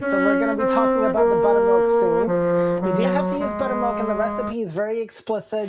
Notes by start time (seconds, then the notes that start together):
0.00 C#4
0.58 C4
1.15 A#3
2.26 F3
2.80 F#3
3.39 G#3